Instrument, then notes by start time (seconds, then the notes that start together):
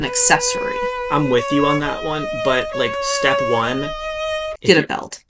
violin
0.02 B4
1.36 C#5
1.82 D#5
2.71 C#5
3.62 D#5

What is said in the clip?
an accessory. I'm with you on that one, but like step one, Get a belt.